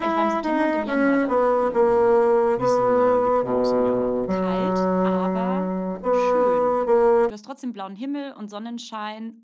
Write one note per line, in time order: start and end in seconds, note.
0.00 0.43 E4
0.43 0.86 D#4
0.86 1.28 C#4
1.28 1.71 B3
1.73 2.58 A#3
2.58 3.44 B3
3.44 4.27 B2
4.27 5.98 F#3
6.02 6.86 B3
6.86 7.29 A#3